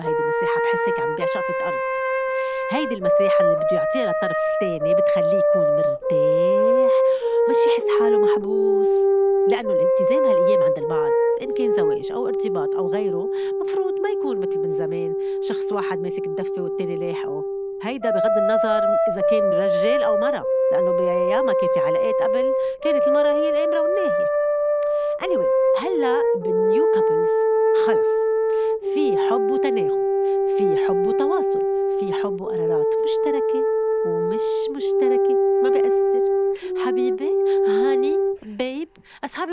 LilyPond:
\new Staff \with { instrumentName = "horn" } { \time 4/4 \tempo 4 = 50 ais'4 c''4. d''8 dis''4 | d''4 c''4 ais'8 gis'8 g'4 | c''4 ais'8 gis'8 g'2~ | g'2. e''4 |
d''4 c''2 d''4~ | d''4 c''8 ais'8 a'2 | g'2. a'4~ | a'4 g'4. fis'8 g'4 | }